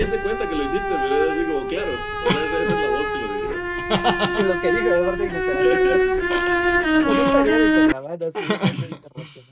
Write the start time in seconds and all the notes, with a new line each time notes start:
0.02 G4
1.75 G#4
3.53 F4
5.30 F#4
6.20 F4
6.83 D#4
7.02 C#4
7.46 D#4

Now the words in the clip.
diste cuenta que lo hiciste, pero es así como, claro, o sea, esa, es la voz que lo diría. Lo que dijo, aparte literal, con un periódico en la mano, así,